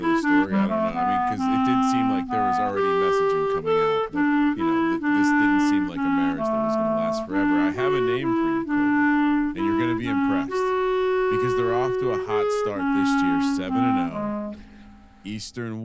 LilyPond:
\new Staff \with { instrumentName = "clarinet" } { \time 4/4 \tempo 4 = 132 e'8 d'8 g8 a8 b4 c'4~ | c'4 b4 g'2 | a'4 d'4 e'4 d'4~ | d'4 cis'4 a2 |
d'4 fis'4 e'4 d'4~ | d'4 e'4 cis'4 fis'4~ | fis'2. gis'4 | cis'2 c'4 gis4 | }